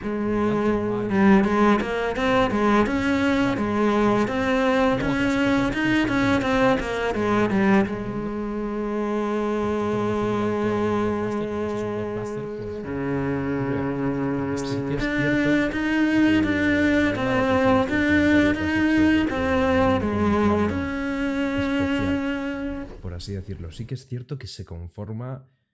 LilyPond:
\new Staff \with { instrumentName = "cello" } { \time 4/4 \tempo 4 = 84 gis4. g8 gis8 ais8 c'8 gis8 | cis'4 gis4 c'4 cis'4 | dis'8 cis'8 c'8 ais8 gis8 g8 gis4~ | gis1~ |
gis2 cis2~ | cis4 d'4 dis'4 d'4 | c'4 d'4 dis'4 c'4 | gis4 cis'2. | }